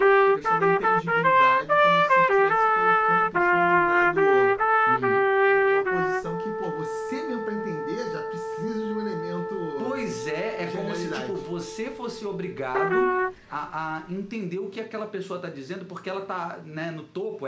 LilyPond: \new Staff \with { instrumentName = "trumpet" } { \time 4/4 \tempo 4 = 144 g'4 a'8 g'8 a'8 ais'8 c''4 | d''4 c''8 g'8 a'2 | f'2 g'4 a'4 | g'2 fis'4 a'4~ |
a'1~ | a'1~ | a'1~ | a'2~ a'8 g'8 fis'4 | }